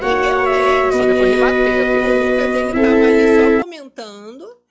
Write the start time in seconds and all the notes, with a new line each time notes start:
0.00 A#3 F#4 C#5 F#5
0.45 E5
0.90 B3 B4 D#5
2.72 C4 E4 A4 E5